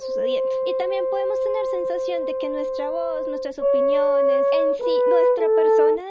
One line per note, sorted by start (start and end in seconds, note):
0.00 3.58 C5
3.58 4.78 C#5
4.79 5.37 B4
5.37 5.97 A4